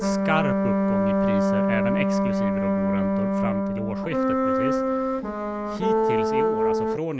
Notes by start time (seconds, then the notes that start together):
0.00 G3
4.09 C4
5.22 G#3
5.79 A3